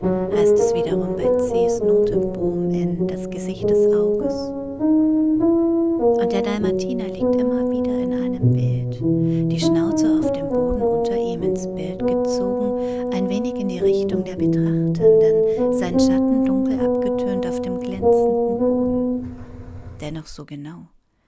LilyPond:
\new Staff \with { instrumentName = "tuba" } { \time 4/4 \tempo 4 = 100 fis8 gis8 ais8 fis8 b8 ais8 gis8 fis8 | f4 fis4 gis4 cis'4 | dis'4 e'4 ais4 fis4 | b2 b,4 e4 |
e'8 dis'8 cis'8 b8 ais4 fis4 | b2. g8 fis8 | e4 a4 b8 c'4. | b2 ais4 b4 | }